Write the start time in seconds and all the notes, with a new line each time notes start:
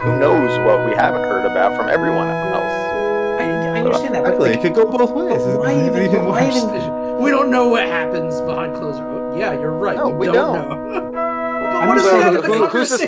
0.00 B2 D#4 F#4 B4
0.97 B3 B4 F#5
1.92 E3 E4 G#5
2.42 F#3
2.92 G#3
3.39 E3
3.85 B3 D#4 F#5
11.12 E4 E5
11.63 D#4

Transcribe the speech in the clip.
Who knows what we haven't heard about from everyone else? I, I understand that, but Exactly. like, it could go both ways. why even- but why even- We don't know what happens behind closed doors. Oh, yeah, you're right. No, we, we don't, don't. know. but I'm what just does that saying have that in the who- who's to say?